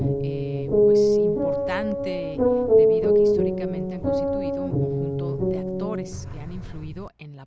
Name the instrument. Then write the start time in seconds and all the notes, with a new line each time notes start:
tuba
0.00 C#3
0.70 G#3
1.35 C#4
2.38 B3
2.68 A3
3.02 G#3
3.35 F#3
4.03 C#4
4.72 C#3
5.40 F#3